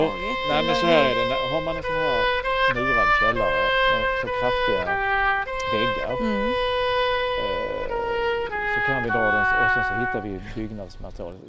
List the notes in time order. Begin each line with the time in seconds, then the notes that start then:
0.00 C5
1.83 B4
2.43 C5
2.75 D5
3.34 C5
4.25 B4
4.85 G4
5.46 C5
6.09 B4
7.89 A#4
8.50 G#4
9.07 F#4